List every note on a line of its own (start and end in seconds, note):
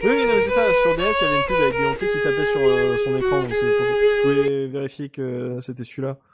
0.00 0.47 A#4
0.47 0.97 B4
0.98 1.47 C#5
1.47 1.71 B4
1.71 1.96 A#4
2.00 3.20 G#4
3.20 3.44 F#4
3.50 4.48 G#4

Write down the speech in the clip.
Oui, oui, non, mais c'est ça. Sur DS, il y avait une pub avec Beyoncé qui tapait sur euh, son écran, donc c'est pour ça. Je voulais vérifier que c'était celui-là.